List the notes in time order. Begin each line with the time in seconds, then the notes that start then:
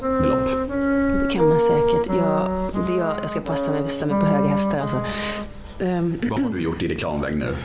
0.00 C4
0.67 C#4
1.37 A#3
2.07 F#3
2.73 G#3
3.44 C#3
4.08 G3
4.77 G#3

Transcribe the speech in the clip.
belopp? Det kan man säkert. Jag, det, jag, jag ska passa mig, sätta mig på höga hästar alltså. Ehm, Vad har du gjort i reklamväg nu?